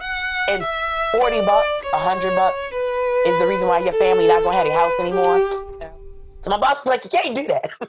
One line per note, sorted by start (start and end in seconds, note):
0.00 0.60 F#5
0.60 1.20 E5
1.21 1.81 D5
1.83 2.71 C#5
2.71 3.91 B4
3.91 4.50 A4
4.50 5.09 B4
5.09 5.69 G4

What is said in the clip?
And 40 bucks, 100 bucks is the reason why your family not going to have a house anymore. Yeah. So my boss was like, you can't do that.